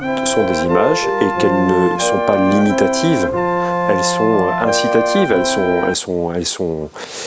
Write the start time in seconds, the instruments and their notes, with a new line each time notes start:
0.00 tuba C4, trombone E4, horn C5, trumpet G5
0.36 tuba A#3
0.67 tuba A3, trombone F4, trumpet A5
1.01 tuba G3, horn A#4
1.34 tuba F3, horn C5
1.66 horn A4
1.98 tuba A#3, horn D5, trumpet G5
2.64 tuba C4, trombone E4, horn C5
3.32 tuba F3, trombone F4, trumpet A5
4.31 horn D5
4.47 horn E5
4.62 tuba A#3, horn D5, trumpet G5
5.29 tuba C4, trombone E4, horn C5
5.62 horn A#4